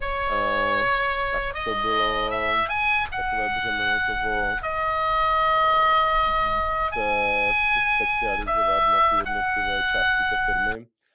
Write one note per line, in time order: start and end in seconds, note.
0.00 1.54 C#5
1.54 2.30 D#5
2.30 2.69 E5
2.69 3.07 G#5
3.11 4.62 F#5
4.62 6.91 D#5
6.91 8.45 G#5
8.46 9.23 E5
9.25 10.75 F#5